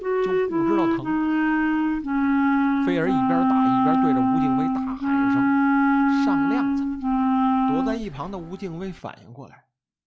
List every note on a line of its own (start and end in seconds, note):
0.00 0.48 F#4
0.48 0.98 E4
1.01 2.01 D#4
2.02 3.01 C#4
3.01 4.98 C4
4.98 6.98 C#4
6.98 7.98 C4